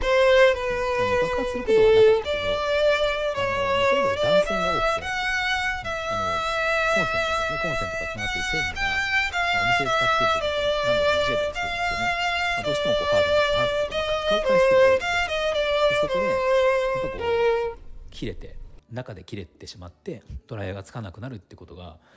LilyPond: \new Staff \with { instrumentName = "violin" } { \time 4/4 \tempo 4 = 108 c''4 b'2 a'4 | d''2 cis''4. d''8 | e''4 fis''4. e''4.~ | e''2~ e''8. fis''4 g''16~ |
g''8. f''4 e''4 d''4~ d''16~ | d''8. f''2 d''4~ d''16~ | d''4 dis''4 c''4 f''8 dis''8 | d''4 c''2 ais'4 | }